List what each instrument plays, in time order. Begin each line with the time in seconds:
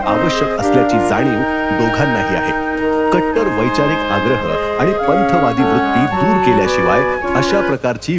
0.00 bassoon C4, clarinet D#4, oboe C5, flute D#5
0.31 clarinet G#4
0.57 bassoon D4, clarinet G4, oboe A#4, flute F5
0.89 clarinet F4
1.13 bassoon D#4, clarinet D#4, flute G5
2.78 bassoon D#3, flute A#5
3.32 bassoon G#3, oboe C5, flute G#5
4.44 clarinet G#4, flute D#5
4.98 bassoon C#4, oboe C#5, flute F5
5.53 bassoon A3, clarinet C#4, flute F#5
5.81 bassoon G#3
6.10 bassoon F#3, clarinet F#4, flute A5
6.60 bassoon B3, oboe D5, flute G#5
7.20 bassoon C#4, clarinet F4, oboe C#5
7.47 oboe B4